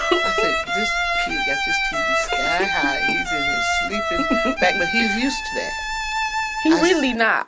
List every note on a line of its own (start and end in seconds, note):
0.00 0.65 E5
0.66 1.29 F5
1.29 1.92 G5
1.92 2.25 E5
2.27 2.60 F5
2.61 3.24 G5
3.24 3.90 F5
3.91 4.56 E5
4.56 5.19 G5
5.19 7.15 A5